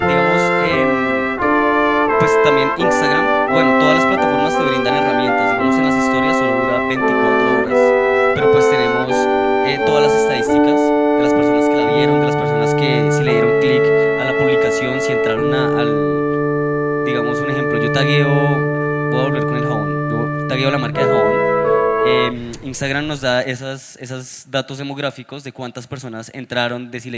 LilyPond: <<
  \new Staff \with { instrumentName = "trumpet" } { \time 4/4 \tempo 4 = 86 f''4 e''4 d''4 c''4 | d''4 e''4 g''4. f''8 | e''2 d''4 e''4 | fis''4 g''2 fis''4~ |
fis''2. e''4~ | e''2 d''2~ | d''1~ | d''2 e''4 cis''4 | }
  \new Staff \with { instrumentName = "horn" } { \time 4/4 c''2 a'2 | g'1~ | g'2 fis'4 g'4 | a'4 g'4 a'2~ |
a'1~ | a'1~ | a'1~ | a'2 b'4. a'8 | }
  \new Staff \with { instrumentName = "trombone" } { \time 4/4 a'4 g'4 f'4 e'4 | d'4 c'4 d'8 c'8 d'4 | c'2 a4 b4 | c'4 d'4 a4 d'4~ |
d'2. cis'4~ | cis'2 fis'2~ | fis'1~ | fis'2 e'2 | }
  \new Staff \with { instrumentName = "tuba" } { \time 4/4 f4 c'4 d'4 a4 | b4 c'4 b2 | c'2. b4 | a4 b4 cis'4 d'4~ |
d'4 d2 a4~ | a2 d2~ | d1~ | d2 gis4 a4 | }
>>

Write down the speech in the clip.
Digamos, em, pues también Instagram, bueno, todas las plataformas te brindan herramientas. Digamos, en las historias solo dura 24 horas, pero pues tenemos eh, todas las estadísticas de las personas que la vieron, de las personas que si le dieron clic a la publicación, si entraron a- al, digamos un ejemplo, yo tagueo, voy a volver con el jabón, yo tagueo la marca de jabón, eh, Instagram nos da esas, esos datos demográficos de cuántas personas entraron, de si le